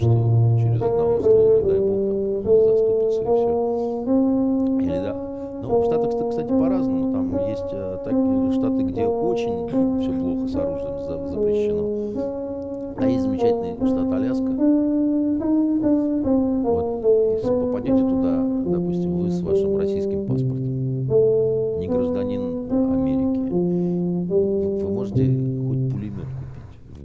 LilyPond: \new Staff \with { instrumentName = "tuba" } { \time 4/4 \tempo 4 = 74 ais,4 ais8 a8 g4 a4 | ais4 c'4 cis'4 ais4 | c'4 cis'4 c'4 ais4 | c'4 cis'4 gis4 cis'4 |
c'8 ais8 c'4 d'4 dis'8 d'8 | c'8 ais8 a8 b8 c'4 f4 | g4 c4 a4 b4 | c'4 f4 g4 c4 | }